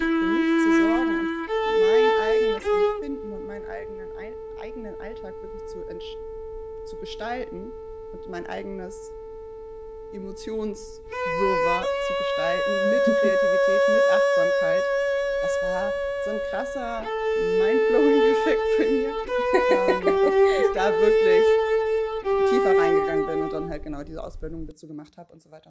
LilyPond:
\new Staff \with { instrumentName = "violin" } { \time 4/4 \tempo 4 = 81 e'2 a'4. gis'8 | a'1~ | a'1~ | a'2. b'4 |
cis''1~ | cis''2. a'4~ | a'2 b'4 g'4 | a'2 g'2 | }